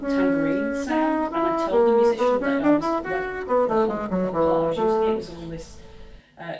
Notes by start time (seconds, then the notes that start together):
0.00 C#4
0.88 D#4
1.31 E4
1.71 A#3
2.17 B3
2.40 C#4
2.62 D4
2.80 E4
3.03 F#4
3.47 B3
3.67 A3
3.87 G#3
4.10 F#3
4.32 E3
4.75 A3